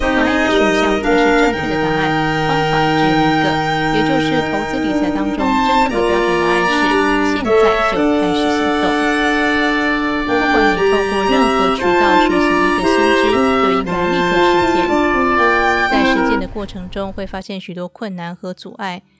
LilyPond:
<<
  \new Staff \with { instrumentName = "violin" } { \time 4/4 \tempo 4 = 117 dis''2 f''4 g''4~ | g''1~ | g''2~ g''8 a''4 ais''8~ | ais''2~ ais''8 e''4 fis''8~ |
fis''1 | g''4 ais''2 a''4 | ais''2. a''4~ | a''2 g''2 | }
  \new Staff \with { instrumentName = "oboe" } { \time 4/4 g'8 gis'8 ais'2.~ | ais'1~ | ais'2~ ais'8 c''4 d''8~ | d''2~ d''8 cis''4 d''8~ |
d''1~ | d''2 e''4 c''4 | d''4 c''4 e''4 c''4~ | c''4 d''2 c''8 ais'8 | }
  \new Staff \with { instrumentName = "clarinet" } { \time 4/4 dis'2 d'4 dis'4~ | dis'1~ | dis'2.~ dis'8 f'8~ | f'4 d'4. a'4.~ |
a'1 | d'4 g'2 f'4~ | f'4 g'2 f'4~ | f'2. e'4 | }
  \new Staff \with { instrumentName = "tuba" } { \time 4/4 c'4 g4 ais4 dis4~ | dis1~ | dis8 dis'4 d'4 c'4 ais8~ | ais4. g4 a4 d'8~ |
d'1 | ais8 a8 g4 c'4 f'8 dis'8 | d'4 e'4 c'4 f4 | f'8 e'8 d'8 c'8 ais4 c'4 | }
>>